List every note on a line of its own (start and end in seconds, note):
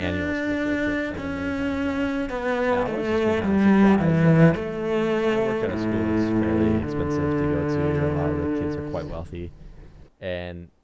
0.00 1.13 D4
1.17 2.29 C#4
2.29 2.86 B3
2.86 3.42 A3
3.42 3.99 G3
3.99 4.54 E3
4.54 5.68 A3
5.72 6.81 A2
6.81 9.08 D3